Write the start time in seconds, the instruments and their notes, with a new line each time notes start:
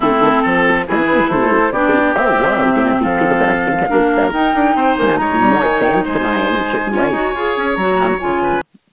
0.00 bassoon A3, clarinet C4, oboe E4, flute A4
0.42 bassoon F3, oboe A4
0.87 bassoon E3, clarinet E4, oboe G#4, flute B4
1.27 bassoon A3, oboe A4, flute C5
1.71 bassoon B3, clarinet D4, oboe G4, flute D5
2.15 clarinet C4, bassoon C4, flute E5
2.58 bassoon C3
3.01 bassoon F3, oboe A4, flute F5
3.87 bassoon A#3, clarinet D4, oboe A#4
4.32 bassoon D#4, clarinet D#4, flute G5
4.54 bassoon D4
4.75 bassoon C4, oboe C5
4.97 bassoon A#3, flute G#5
5.17 bassoon G#3, oboe C#5, flute A#5
5.40 bassoon G3
5.60 bassoon D#3, flute G#5
5.82 flute G5
6.04 bassoon G#3, oboe C5, flute G#5
6.89 bassoon C#4, clarinet F4, oboe C#5
7.11 bassoon D#4, clarinet F#4
7.34 bassoon F4, clarinet G#4
7.56 bassoon C#4
7.75 bassoon F#3, clarinet F#4, flute A#5
8.19 bassoon C#3, clarinet F4, flute G#5
8.42 oboe B4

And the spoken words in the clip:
it was stunning to me to see, oh, whoa, you know, these people that I think of as so, you know, more advanced than I am in certain ways, um,